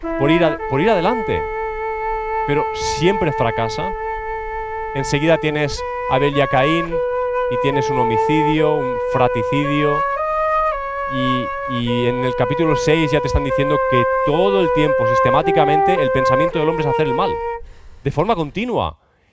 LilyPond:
\new Staff \with { instrumentName = "flute" } { \time 4/4 \tempo 4 = 109 e'4 a'2.~ | a'1~ | a'2~ a'8 b'4 cis''8~ | cis''8 b'4. a'4. b'8~ |
b'4. cis''4 dis''4 cis''8~ | cis''4. b'2~ b'8~ | b'8 c''4. b'4 c''4 | g'4 c''4 ais'2 | }